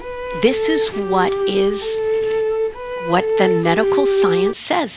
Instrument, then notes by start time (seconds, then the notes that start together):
viola
0.00 B4
0.45 A4
0.91 G4
1.81 A4
2.74 B4
3.18 A4
3.62 G4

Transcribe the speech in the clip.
This is what is what the medical science says.